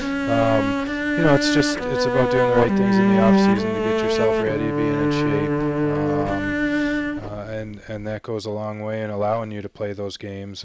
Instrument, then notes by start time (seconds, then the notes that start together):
cello
0.00 C#4
0.87 D4
1.78 B3
2.67 G3
3.56 A3
4.48 D3
6.28 D4